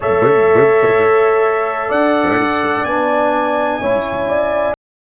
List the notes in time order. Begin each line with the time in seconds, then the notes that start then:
0.00 A3 A4 C#5 E5
1.88 D4 D5 F#5
2.84 B3 D4 G#5
3.81 C#4 E4 C#5
4.28 D5